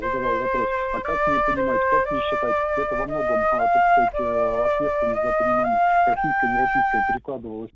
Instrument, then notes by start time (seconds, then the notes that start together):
flute
0.01 C5
1.04 D5
1.56 C5
2.05 D5
3.08 D#5
3.59 F5
4.13 D5
5.14 D#5
5.63 F5
6.15 G5